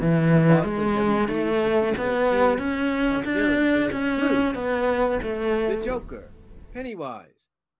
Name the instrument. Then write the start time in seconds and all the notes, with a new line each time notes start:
cello
0.00 E3
0.63 G#3
1.28 A3
1.97 B3
2.58 C#4
3.24 D4
3.91 C#4
4.54 B3
5.22 A3